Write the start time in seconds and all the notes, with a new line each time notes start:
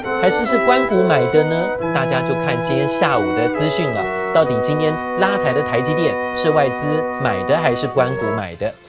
0.00 A3 C4 A4 F#5
0.25 B3 D4
0.45 C4 E4 G4 E5
0.68 B3
0.90 A3 C5 F#5
1.32 B3 D#4 B4
1.78 E3 E4 G#5
2.67 E4
3.10 D#4 F#4 F#5
3.54 C#4 G#4 E5
3.96 F#3 F#4 A#4
4.41 B3 B4 D#5
7.95 F#3 A#4 C#5
8.20 E4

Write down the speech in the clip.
还是是关股买的呢？大家就看今天下午的资讯了。到底今天拉抬的台积电是外资买的还是关股买的？